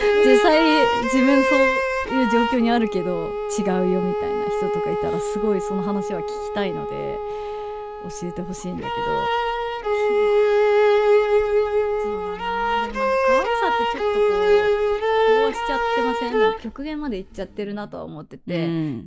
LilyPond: \new Staff \with { instrumentName = "violin" } { \time 4/4 \tempo 4 = 116 gis'4 ais'4 c''2 | ais'4 gis'2.~ | gis'1~ | gis'1~ |
gis'4 ais'2 gis'4~ | gis'1 | ais'4 c''4 ais'4 gis'4~ | gis'4 a'4 ais'4. a'8 | }